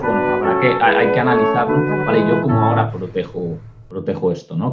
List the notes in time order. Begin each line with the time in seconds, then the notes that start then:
0.00 B3 D4 F#4 B4
0.40 F#3 C#4 A4
0.81 G#3 B3 E4 B4
1.03 D4
1.21 A3 C#4 C#5
1.65 D3 F#4 B4
1.88 G#3
1.96 F#3
2.07 E3 G#3 E4
2.47 A2 C#4 A4